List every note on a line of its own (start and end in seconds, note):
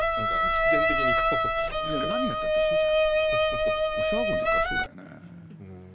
0.00 1.69 E5
1.71 4.44 D#5
4.44 4.65 E5
4.65 4.86 F#5